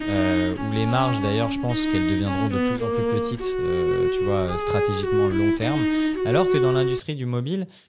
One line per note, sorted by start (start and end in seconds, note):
0.00 0.55 D#4
0.56 1.68 C#4
1.68 2.25 D#4
2.26 2.51 C#4
2.51 2.79 B3
2.79 3.35 A#3
3.39 4.48 F#4
4.48 5.02 G#4
5.02 5.30 F#4
5.31 5.59 E4
5.61 6.14 D#4
6.14 6.98 F#4